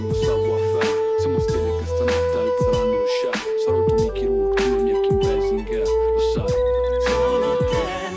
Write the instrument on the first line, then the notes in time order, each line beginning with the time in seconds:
horn
0.00 A4
1.86 B4
3.42 A4
4.12 G4
5.66 A4
6.39 B4